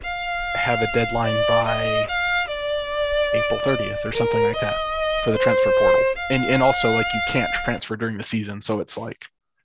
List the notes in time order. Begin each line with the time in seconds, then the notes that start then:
0.03 F5
1.23 D5
1.65 D#5
2.08 F5
2.47 D5
4.13 A#4
4.53 D#5
5.33 C5
6.15 F5